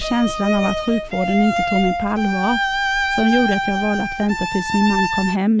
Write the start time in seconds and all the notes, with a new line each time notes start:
0.00 D#5
1.10 F5
2.15 G5
4.29 A5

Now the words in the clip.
känslan av att sjukvården inte tog mig på allvar som gjorde att jag valde att vänta tills min man kom hem